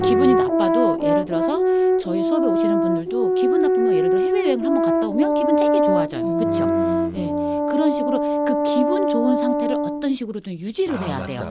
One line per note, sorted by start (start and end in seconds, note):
0.00 0.48 F#4
0.48 0.99 E4
1.00 1.26 D4
1.30 1.51 E4
1.51 2.02 F#4
2.05 3.05 E4
3.05 4.57 F#4
4.57 5.08 E4
5.08 6.10 D4
6.10 7.12 E4
7.15 10.17 D4